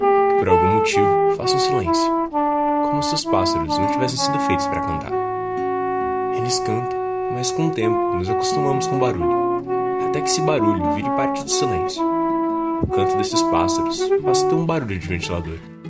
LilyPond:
\new Staff \with { instrumentName = "saxophone" } { \time 4/4 \tempo 4 = 131 g'4 a'4 g'4 fis'4 | e'4 d'2 e'4 | d'4 cis'2 fis'4~ | fis'1~ |
fis'4 f'4 fis'2 | f'4 fis'2 e'8 d'8 | cis'4 fis'4 e'2 | fis'4 e'4. fis'16 g'16 fis'4 | }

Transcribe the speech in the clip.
que por algum motivo façam silêncio, como se os pássaros não tivessem sido feitos para cantar. Eles cantam, mas com o tempo nos acostumamos com o barulho, até que esse barulho vire parte do silêncio. O canto desses pássaros passa a ter um barulho de ventilador.